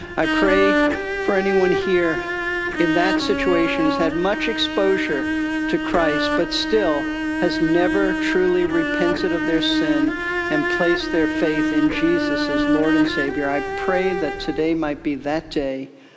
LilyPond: \new Staff \with { instrumentName = "cello" } { \time 4/4 \tempo 4 = 131 f'8 dis'8 d'4 g'2 | f'2 dis'4 cis'4~ | cis'4 dis'2.~ | dis'4 d'4 dis'2~ |
dis'2. d'4 | dis'2 f'2 | dis'2 d'2 | dis'8 f'8 g'2. | }